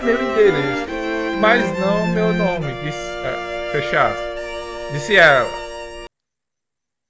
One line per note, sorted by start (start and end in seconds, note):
0.00 0.43 C4
0.00 0.44 C4
0.00 0.88 G4
0.00 0.43 E5
0.43 0.64 B3
0.43 0.87 D4
0.43 0.86 F5
0.64 0.86 A#3
0.87 1.32 A3
0.87 1.74 E4
0.87 2.61 C5
0.87 1.73 G5
1.34 1.75 G3
1.73 2.62 F3
1.73 6.07 F4
1.73 2.15 A5
2.15 2.58 G5
2.61 6.07 A#3
2.61 6.07 D5
2.61 4.36 F5
4.36 6.07 A#5